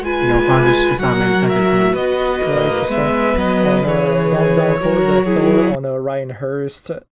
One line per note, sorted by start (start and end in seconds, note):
0.00 0.95 G#3
0.00 0.97 F4
0.00 0.99 B4
0.00 0.98 G#5
0.97 1.93 F#3
0.97 2.87 F#4
0.97 1.92 A#4
0.97 1.46 F#5
1.49 1.94 E5
1.92 2.40 B3
1.92 4.78 B4
1.92 2.90 D#5
2.43 2.87 A#3
2.87 3.35 G#3
2.87 3.83 B3
2.87 3.37 E5
3.36 3.84 F#3
3.36 3.85 D#5
3.83 4.80 E3
3.83 4.78 G#4
3.83 5.75 C#5
4.80 5.75 F#3
4.80 5.26 F#4
4.80 5.25 A#4
5.25 5.74 E4
5.25 5.72 G#4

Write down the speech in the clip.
ils n'ont pas enregistré ça en même temps que le premier. Ouais, c'est ça. On a donc dans le rôle de Thor, on a Ryan Hurst